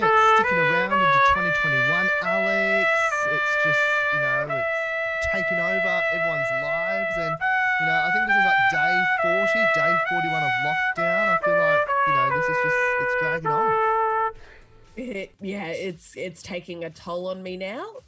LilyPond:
\new Staff \with { instrumentName = "trumpet" } { \time 4/4 \tempo 4 = 134 a'4 b'4 cis''4 d''4~ | d''4 e''2 d''4~ | d''2 e''2~ | e''1~ |
e''8 fis''2 g''4 fis''8~ | fis''8 e''2 fis''4.~ | fis''8 e''4 d''4 cis''4 b'8~ | b'2 a'2 | }